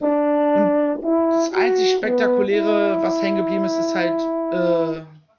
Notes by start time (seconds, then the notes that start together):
0.01 D4
1.02 E4
1.52 F#4
2.02 B3
2.50 E4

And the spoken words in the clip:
Und das einzig Spektakuläre, was hängen geblieben ist, ist halt äh,